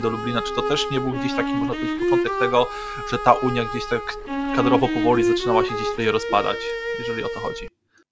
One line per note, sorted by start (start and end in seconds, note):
0.00 1.12 G#4
1.12 1.70 C#4
1.72 1.99 D#4
1.99 2.25 F4
2.25 2.53 G4
2.53 4.24 G#4
4.26 4.82 C#4
4.82 5.11 D#4
5.13 5.39 F4
5.39 5.68 F#4
5.68 5.97 G#4
5.97 7.68 A#4